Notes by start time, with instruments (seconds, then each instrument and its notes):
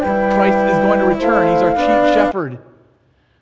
0.00 bassoon G3, horn B4, flute G5
0.07 cello E4
1.18 bassoon A3, horn C5, flute F5
1.75 bassoon B3, cello D4, horn D5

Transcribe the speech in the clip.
Christ is going to return, He's our chief shepherd.